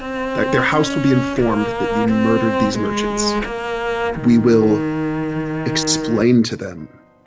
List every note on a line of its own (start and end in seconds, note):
0.00 0.68 C4
0.68 1.37 C#4
1.40 2.08 A#3
2.08 2.73 C4
2.73 3.42 G#3
3.45 4.14 A#3
4.15 6.22 D#3